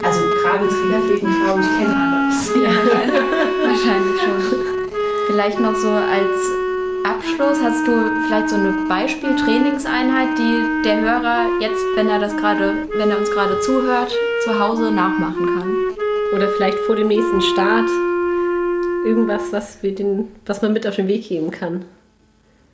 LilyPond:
\new Staff \with { instrumentName = "clarinet" } { \time 4/4 \tempo 4 = 98 gis'4 fis'4 e'8 dis'8 cis'4 | gis'4 fis'2. | gis'4 fis'2~ fis'8. e'16 | dis'2. d'4 |
dis'2~ dis'8 f'8 fis'4 | dis'4 gis'2 ais'4 | dis'4 f'8 fis'8 gis'2 | f'1 | }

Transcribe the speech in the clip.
Also gerade Triathleten, glaube ich, kennen anderes. Ja, wahrscheinlich schon. Vielleicht noch so als Abschluss, hast du vielleicht so eine Beispieltrainingseinheit, die der Hörer jetzt, wenn er das gerade, wenn er uns gerade zuhört, zu Hause nachmachen kann? Oder vielleicht vor dem nächsten Start irgendwas, was, wir den, was man mit auf den Weg geben kann.